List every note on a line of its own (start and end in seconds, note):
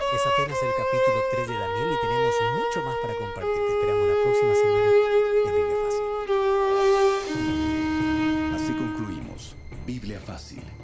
0.00 0.48 C#5
0.50 1.46 C5
1.46 3.39 A#4
3.39 6.26 G#4
6.26 7.23 G4
7.27 9.20 D#4